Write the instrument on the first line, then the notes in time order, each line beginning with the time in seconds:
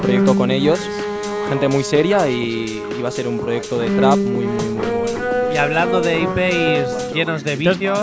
double bass
0.00 G3
0.64 G#3
3.82 G3
4.46 G#3
4.82 A#3
5.17 B3
5.81 A#3
6.18 F#3
6.48 B3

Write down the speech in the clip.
proyecto con ellos, gente muy seria y, y va a ser un proyecto de trap muy muy muy bueno. Y hablando de IPs llenos de vicios.